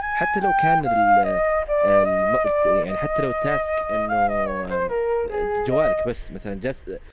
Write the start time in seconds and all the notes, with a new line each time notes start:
0.00 G#5
0.41 G5
0.84 F5
1.23 D#5
1.67 D5
2.04 D#5
2.44 D5
2.87 D#5
4.08 F5
4.28 D#5
4.46 C#5
4.69 C5
4.88 A#4
5.29 G#4
5.69 D#5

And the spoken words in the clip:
حتى لو كان ال يعني حتى لو ال task إنه جوالك بس مثلا جالس